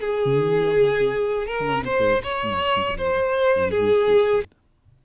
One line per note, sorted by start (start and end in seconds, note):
0.00 1.46 G#4
1.46 1.84 A#4
1.85 2.22 C5
2.23 2.97 C#5
2.97 3.70 C5
3.70 4.44 G#4